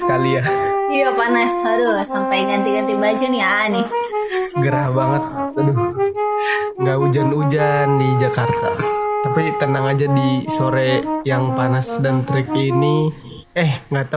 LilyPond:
\new Staff \with { instrumentName = "saxophone" } { \time 4/4 \tempo 4 = 147 f'4 g'2 f'4~ | f'8 e'16 d'16 c'2.~ | c'4 ais8 ais'8 gis'8 fis'8 f'8 d'8 | dis'4 cis'8 dis'8 f'8 g'8 gis'4~ |
gis'8 fis'8 f'8 dis'8 cis'8 gis'4.~ | gis'8 ais'4 gis'2~ gis'8~ | gis'8 cis'4 dis'4 cis'8 dis'8 cis'8 | c'4 ais8 c'8 cis'8 dis'8 f'4 | }